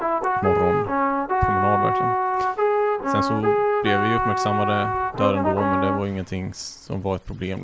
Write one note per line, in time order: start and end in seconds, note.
0.00 0.21 E4
0.23 0.42 F#4
0.42 0.85 G#4
0.87 1.29 C#4
1.29 2.56 F#4
2.56 2.99 G#4
3.02 3.42 C#4
3.42 3.85 G#4
3.85 5.13 F#4
5.16 5.33 C4
5.33 5.43 C#4
5.43 5.54 D#4
5.59 6.02 C#4